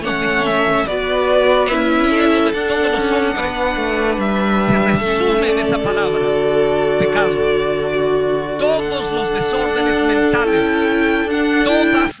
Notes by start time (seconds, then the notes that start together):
0.00 A3 C#4 C#5 F#5
0.45 E5
0.86 B3 F#4 B4 D5
1.68 C#4 E4 E5
2.10 A4
2.53 D4 F#5
2.93 C#4
3.35 B3 B4
3.76 A3
4.17 G3 E5
4.98 A3 C#4 A4
5.45 D5
5.85 D3 F#4
7.95 F#4
8.76 D4 A4 F#5
9.61 D4
10.43 C#4 E4 G5
11.24 D4 F#5
11.67 E4 G5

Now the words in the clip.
los disgustos, el miedo de todos los hombres, se resume en esa palabra, pecado. Todos los desórdenes mentales, todas